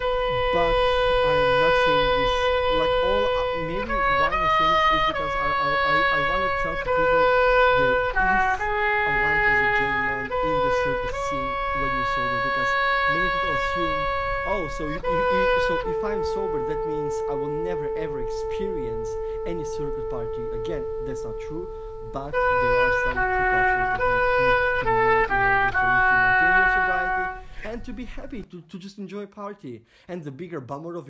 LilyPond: \new Staff \with { instrumentName = "oboe" } { \time 4/4 \tempo 4 = 70 b'1~ | b'8 cis''8 dis''4 cis''2 | b'4. fis'8 gis'2 | b'4 cis''2.~ |
cis''4. b'4 a'4.~ | a'1~ | a'2 b'4 fis'4 | b'4 a'8 g'8 fis'2 | }